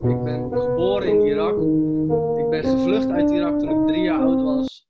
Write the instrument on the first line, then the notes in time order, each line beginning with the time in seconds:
tuba
0.02 B2
0.51 B3
1.05 G#3
1.57 D#3
2.09 A#3
2.63 C4
3.13 D4
3.66 D#4
4.18 C4